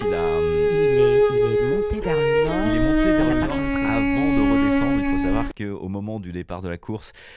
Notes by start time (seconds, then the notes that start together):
0.00 G#4
2.03 A#4
2.48 D#4
3.50 C#4